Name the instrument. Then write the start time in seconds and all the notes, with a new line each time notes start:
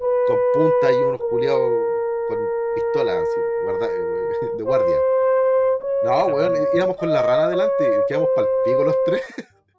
horn
0.00 B4
1.19 A#4
4.65 C5
5.80 C#5
6.98 D#5
7.52 C#5
8.11 C5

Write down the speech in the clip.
con punta y unos culiados con pistolas así, guarda, eh, de guardia. No, weón, íbamos con la rana adelante y quedamos pal pico los tres.